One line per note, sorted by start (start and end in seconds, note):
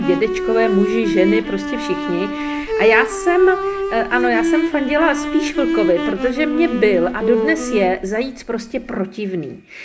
0.00 0.20 C#4
0.23 1.02 F#4
1.02 1.43 E4
1.44 2.66 D4
2.67 3.08 A4
3.08 4.10 G4
4.12 4.31 F4
4.31 4.71 E4
4.71 5.53 D4
5.54 5.94 E4
5.94 6.15 D4
6.15 6.34 C4
6.34 7.15 B3
7.19 7.56 A3
7.56 7.97 B3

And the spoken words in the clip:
dědečkové, muži, ženy, prostě všichni. A já jsem, eh, ano, já jsem fandila spíš Vlkovi, protože mě byl a dodnes je zajíc prostě protivný.